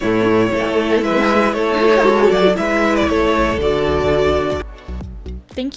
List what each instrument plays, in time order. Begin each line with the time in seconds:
0.00 cello A2, viola A3, violin E4 C#5
0.48 cello A3, viola E4, violin A4
1.01 cello G#3, violin B4 E5
1.53 cello A3, violin A4 C#5
2.01 cello G#3, viola F#4
2.29 cello F#3, violin D5
2.54 cello G#3, viola E4, violin B4 E5
2.95 violin D5
3.07 cello A3, violin A4 C#5
3.57 cello D3, viola F#4, violin D5